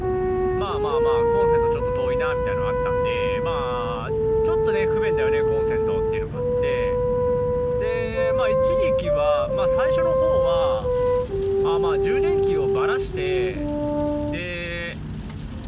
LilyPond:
\new Staff \with { instrumentName = "horn" } { \time 4/4 \tempo 4 = 133 fis'4. gis'8 ais'2 | b'1~ | b'4 a'2.~ | a'2 b'2~ |
b'2 c''2 | d''4 c''2. | b'4 g'2.~ | g'4 fis'4 d'2 | }